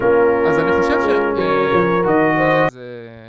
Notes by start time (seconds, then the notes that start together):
0.00 A#3 C#4 F4 A#4
1.01 G#3
1.35 F#3 A#4 C#5
1.72 F3
2.03 D#3 F#4 D#5
2.36 C5